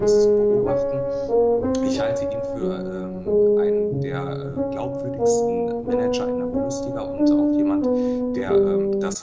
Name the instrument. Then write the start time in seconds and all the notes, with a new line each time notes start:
tuba
0.00 G#3
0.65 C#4
1.28 A#3
1.62 C4
1.95 C#4
2.60 F#3
3.25 G#3
3.91 C#3
4.55 C#4
5.18 A#3
5.87 B3
6.53 C#4
7.17 D4
7.81 B3
8.48 G3